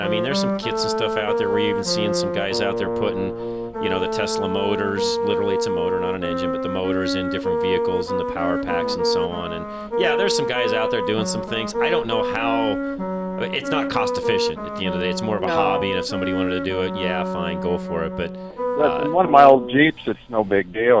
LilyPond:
\new Staff \with { instrumentName = "bassoon" } { \time 4/4 \tempo 4 = 97 f8 g8 a4 ais4 f4 | ais,2 a2 | ais2 c'4 cis'4 | ais4 b8 cis'8 b8 ais8 gis4 |
ais4 b4 fis8 gis8 ais8 b8 | cis'4 fis4 cis'8 b8 ais8 gis8 | fis4 b4 cis'4 fis4~ | fis2 b4 b,4 | }